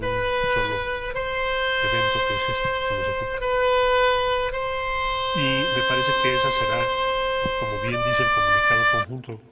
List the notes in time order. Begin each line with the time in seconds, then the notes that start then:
0.02 B4
1.14 C5
3.40 B4
4.52 C5
7.91 D5